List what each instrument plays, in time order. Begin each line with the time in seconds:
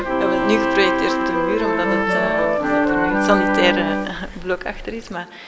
0.00 bassoon C3, oboe G4, flute C5
0.06 clarinet E4
1.06 bassoon C4
1.31 bassoon B3
1.58 bassoon A3, oboe A4
1.83 bassoon G3
2.06 bassoon F#3, clarinet A3, flute D5
2.34 bassoon E3
2.57 bassoon D3, clarinet D4, oboe G4
2.84 oboe F#4, flute C5
3.08 bassoon G3, oboe G4, flute B4